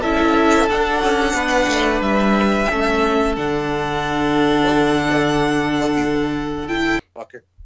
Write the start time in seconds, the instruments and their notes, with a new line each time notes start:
0.00 cello C#4, viola E4, violin A4 E5
0.69 viola D4, cello D4, violin F#5
1.03 cello C#4
1.33 cello B3, violin B4
1.67 cello A3
2.00 cello G3, violin E5
2.69 cello A3, viola C#4, violin A4
3.36 cello D3, viola D4, violin F#5
6.67 viola E4, violin G5